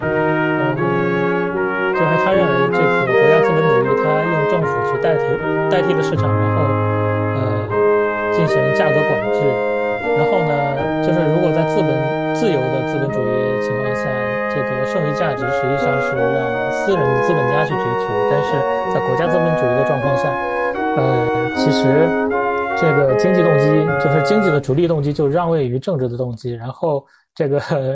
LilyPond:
<<
  \new Staff \with { instrumentName = "trumpet" } { \time 4/4 \tempo 4 = 78 ais'4 cis''4 ais'8 c''8 cis''8 f''8 | dis''8 cis''8 c''4 ais'2 | gis'2 c''4 dis''4 | f''2 g''2~ |
g''4 dis''2. | f''4 fis''4 gis''4 ais''4~ | ais''4 gis''2 fis''4~ | fis''4 f''4 dis''4 f''4 | }
  \new Staff \with { instrumentName = "horn" } { \time 4/4 fis'4 gis'4 fis'4 gis'4 | ais'4. gis'4. g'4 | dis'2 gis'4 ais'4 | c''4 ais'2.~ |
ais'4 c''2. | cis''2 b'4 ais'8 b'8 | cis''8 ais'8 dis''4 cis''8 b'8 ais'4 | gis'4. ais'8 c''4 cis''4 | }
  \new Staff \with { instrumentName = "trombone" } { \time 4/4 dis'4 cis'4. dis'8 cis'8 c'8 | ais4 c'8 dis'8 f'8 ais8 dis'8 cis'8 | c'2 dis'2~ | dis'4 d'4 dis'2~ |
dis'2 gis'2~ | gis'4 cis'8 dis'8 f'4 fis'4~ | fis'2 f'4 fis'4 | dis'4 f'8 fis'8 gis'2 | }
  \new Staff \with { instrumentName = "tuba" } { \time 4/4 dis4 f4 fis4 f4 | g4 gis4 cis4 dis4 | gis,2 gis4 g4 | gis4 ais4 dis2~ |
dis4 gis2. | cis'8 b8 ais4 gis4 fis8 gis8 | ais8 fis8 b4 cis'4 dis'4 | c'4 cis'4 gis4 cis4 | }
>>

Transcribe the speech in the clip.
呃，就是他认为这个国家资本主义，他用政府去代替代替了市场，然后，呃，进行价格管制。然后呢，就是如果在资本自由的资本主义情况下，这个剩余价值实际上是让私人的资本家去攫取的。但是在国家资本主义的状况下，呃，其实这个经济动机就是经济的主力动机就让位于政治的动机，然后这个